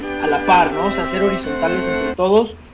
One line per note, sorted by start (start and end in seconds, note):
0.00 0.70 B3
0.00 0.71 D4
0.00 1.44 G4
0.00 0.71 G5
0.70 1.42 C4
0.70 2.14 C4
0.70 1.42 E5
1.43 2.14 A3
1.43 2.14 C5
1.43 2.14 F#5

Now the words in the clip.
a la par, ¿no? O sea, ser horizontales entre todos,